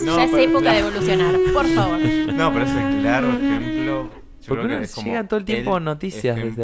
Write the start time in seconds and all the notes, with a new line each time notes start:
0.00 E4
0.95 F#4
1.60 E4
1.83 D#4
2.28 C#4
3.18 B3
3.38 C#4
3.60 D#4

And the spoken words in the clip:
No, ya es pero- época de evolucionar, por favor. No, pero es el claro ejemplo. Yo ¿Por qué creo no que es como llegan todo el tiempo el noticias desde